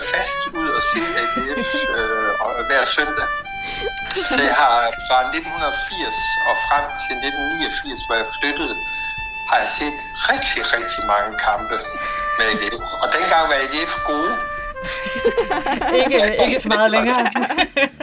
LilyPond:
\new Staff \with { instrumentName = "oboe" } { \time 4/4 \tempo 4 = 122 b'8 cis''8 d''4 e''4 c''4 | d''4 e''4 d''4 g''4~ | g''8 f''8 e''4 f''4 g''4 | a''2 g''2 |
a''1~ | a''4 g''8 f''8 e''4 f''8 e''8 | d''2 e''2 | d''2 c''2 | }